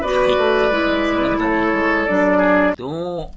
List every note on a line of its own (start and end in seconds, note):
0.00 0.37 B3
0.00 0.71 F#4
0.00 1.36 B4
0.00 1.39 D5
0.37 0.70 A3
0.70 1.38 G#3
0.70 2.07 E4
1.38 1.72 A3
1.38 2.37 A4
1.38 2.06 C#5
1.72 2.06 G#3
2.06 2.74 F#3
2.06 2.74 D4
2.06 2.74 D5
2.37 2.71 G#4